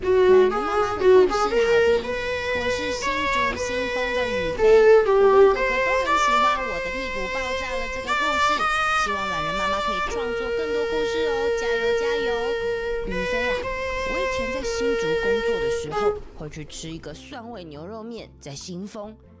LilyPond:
\new Staff \with { instrumentName = "viola" } { \time 4/4 \tempo 4 = 119 fis'4 gis'4 fis'8 gis'8 ais'4 | b'2 cis''4 b'4~ | b'4 a'4 g'4 c''4 | d''4 c''2. |
d''4 dis''4 d''2 | ais'1~ | ais'2 b'4 c''4~ | c''4 ais'2~ ais'8 gis'8 | }